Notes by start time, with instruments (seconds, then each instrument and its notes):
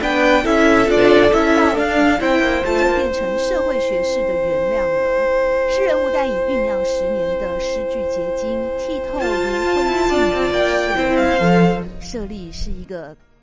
0.00 cello B3, viola D4, violin B4 G5
0.43 cello C#4, viola E4, violin A4 E5
0.86 cello D4, viola F4, violin D5
1.33 cello C#4, viola E4, violin E5
1.74 viola D4, cello D4, violin F5
2.19 cello C4, viola E4, violin C5 G5
2.39 cello A#3
2.65 cello A3, viola F4, violin A5
2.86 cello A#3
3.08 cello C4, viola E4, violin G5
9.20 cello F4, viola F4, violin A5
9.86 cello E4
10.08 cello D4, violin D5
10.33 cello C4
10.50 cello A#3, violin G5
10.95 cello C4, viola E4, violin C5
11.17 violin F5
11.39 cello F3, viola A4